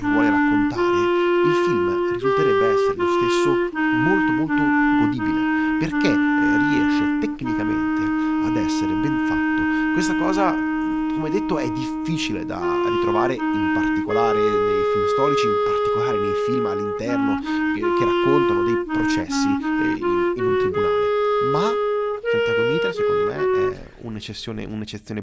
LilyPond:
\new Staff \with { instrumentName = "clarinet" } { \time 4/4 \tempo 4 = 81 d'4 f'2 g'4 | f'4 dis'4 d'4 dis'4 | d'2 dis'2~ | dis'1~ |
dis'4 f'4 dis'4 gis'4~ | gis'2. cis'8 dis'8 | f'4. dis'8 cis'8 dis'8 f'8 fis'8 | gis'2 ais'4 gis'8 fis'8 | }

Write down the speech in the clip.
che vuole raccontare, il film risulterebbe essere lo stesso molto molto godibile perché eh, riesce tecnicamente ad essere ben fatto. Questa cosa, come detto, è difficile da ritrovare in particolare nei film storici, in particolare nei film all'interno che, che raccontano dei processi eh, in, in un tribunale. Ma Santiago Mitre secondo me è un'eccezione, un'eccezione